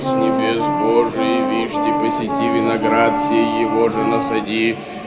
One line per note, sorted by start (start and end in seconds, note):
0.00 0.56 C4
0.56 1.11 D4
1.11 1.67 C4
1.69 2.23 D4
2.23 2.78 C#4
2.78 3.89 D4
3.89 4.44 C#4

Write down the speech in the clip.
с небес Божий, вишьте, посети виноград сей, его же насади,